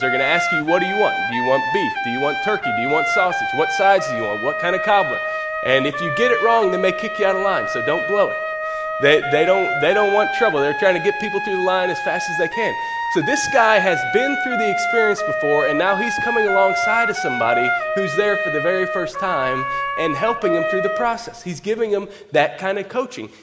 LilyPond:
\new Staff \with { instrumentName = "trumpet" } { \time 4/4 \tempo 4 = 91 f''4 g''4 a''4 g''4 | f''4 g''4 dis''2~ | dis''4 d''4 dis''2~ | dis''2 f''4 g''4 |
gis''2. ais''4 | gis''4 fis''4 f''4 dis''4 | gis''4 f''4 fis''8 f''8 dis''4~ | dis''4 cis''2 dis''4 | }